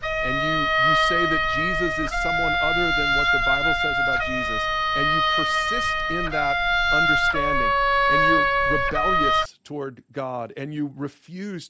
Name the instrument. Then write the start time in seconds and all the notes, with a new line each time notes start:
oboe
0.02 D#5
2.11 F5
4.19 D#5
6.31 F5
7.33 C#5
8.93 D#5